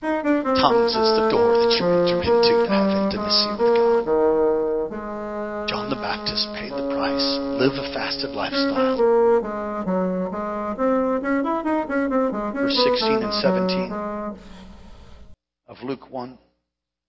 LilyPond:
\new Staff \with { instrumentName = "bassoon" } { \time 4/4 \tempo 4 = 134 dis'8 d'8 c'8 ais8 a4 ais4 | f4 ais4 g4 gis4 | ais4 dis2 gis4~ | gis2. cis4~ |
cis2. cis'8 c'8 | ais4 gis4 fis4 gis4 | c'4 cis'8 e'8 dis'8 cis'8 c'8 gis8 | cis'8 b8 a8 gis8 fis4 gis4 | }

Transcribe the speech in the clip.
Tongues is the door that you enter into to have intimacy with God. John the Baptist paid the price, live a fasted lifestyle. verse 16 and 17 of Luke 1.